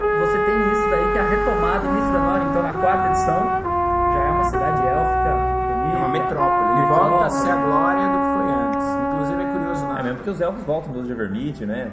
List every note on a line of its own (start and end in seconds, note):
0.00 1.81 G#4
1.81 2.72 C#4
2.73 3.64 F#4
3.64 4.52 F4
4.52 6.34 F#4
6.38 7.28 F4
7.28 10.00 C#4